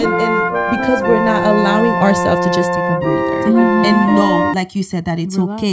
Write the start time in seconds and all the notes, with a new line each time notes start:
0.00 F3 F4 A4 F5
0.49 A#3 D5 G5
0.76 C4 E4 C5
1.00 F3 F4 A5
3.01 E4 G4 A#5
3.52 F4 A5
4.04 D4 D5 A#5